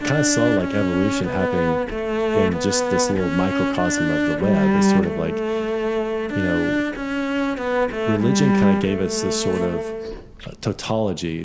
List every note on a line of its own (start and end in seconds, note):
0.00 0.60 D4
0.60 1.23 C#4
1.23 1.87 B3
1.90 2.52 A3
2.52 3.15 B3
3.18 3.75 C#4
3.75 4.38 D4
4.40 5.03 G3
5.04 6.30 A3
6.30 6.93 D4
6.96 7.57 C#4
7.57 7.89 B3
7.91 8.19 A3
8.19 8.82 G3
8.85 10.11 A3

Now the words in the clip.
kind of saw like evolution happening in just this little microcosm of the web. It's sort of like, you know, religion kind of gave us this sort of uh, tautology,